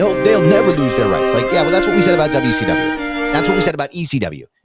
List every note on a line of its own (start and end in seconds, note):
0.00 0.74 C3
0.00 0.75 D#4
0.00 0.77 G4
0.00 0.76 C5
0.74 1.48 C4
0.74 1.49 G4
0.74 1.89 C5
0.74 1.48 D#5
1.48 2.23 D4
1.48 2.23 F4
1.48 2.22 F5
1.90 3.34 A#4
2.24 2.96 D#4
2.24 2.98 G5
2.96 3.70 A#3
2.96 3.70 D4
2.96 3.71 F5
3.34 3.71 G#4